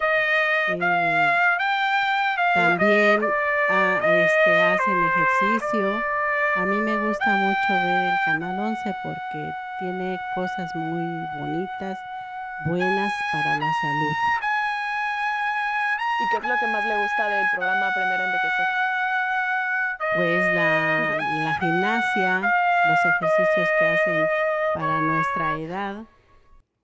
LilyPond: \new Staff \with { instrumentName = "trumpet" } { \time 4/4 \tempo 4 = 75 dis''4 f''4 g''4 f''8 dis''8 | d''4 dis''4 c''4 d''4~ | d''4 g''4. fis''4.~ | fis''1 |
gis''4 ais''4 gis''2 | ais''8 gis''4. fis''2~ | fis''4 dis''4. gis''8 fis''4 | f''4 dis''2 cis''4 | }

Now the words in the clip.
Eh, también ah, este, hacen ejercicio. A mí me gusta mucho ver el Canal 11 porque tiene cosas muy bonitas, buenas para la salud. ¿Y qué es lo que más le gusta del programa Aprender a Envejecer? Pues la, la gimnasia, los ejercicios que hacen para nuestra edad